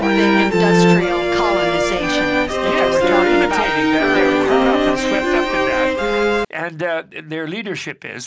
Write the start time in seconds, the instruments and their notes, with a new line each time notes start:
0.00 cello G3, viola E4, violin A#4 G5
0.50 cello F3, viola F4, violin A4 A5
0.99 cello A#3, violin D5 F5
1.98 cello B3, viola D4, violin G5
2.47 cello C4, viola G4, violin C5 D#5
3.00 cello D4, viola F4, violin F5
3.25 violin A#4
3.49 viola D#4, cello D#4, violin G5
3.97 cello B3, viola D4, violin G4
4.46 viola C4, cello C4, violin D#5
4.72 viola D4
4.95 viola D#4, violin C5 G5
5.22 cello D4, viola F4
5.44 cello D#4, viola G4
5.72 cello C4, viola D#4
5.96 cello G#3, viola G#4, violin F5